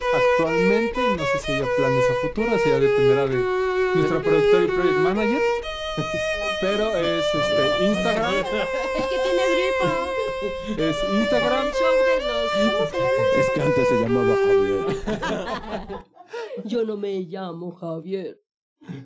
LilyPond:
\new Staff \with { instrumentName = "violin" } { \time 4/4 \tempo 4 = 128 b'4 ais'4 b'8 cis''8 dis''8 b'8~ | b'4 ais'4 gis'4 fis'4~ | fis'4 gis'4 fis'4 ais'4 | dis''2. d''4~ |
d''4 dis''8 cis''8 c''2~ | c''2. d''4~ | d''4 c''4 d''4. c''8~ | c''4 b'4 g'2 | }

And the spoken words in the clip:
Actualmente, y no sé si haya planes a futuro, eso ya dependerá de nuestro productor y project manager. Pero es este Instagram, Es que tiene gripa. es Por Instagram, el show de los. ¿Cómo se llama? Es que antes se llamaba Javier. Yo no me llamo Javier.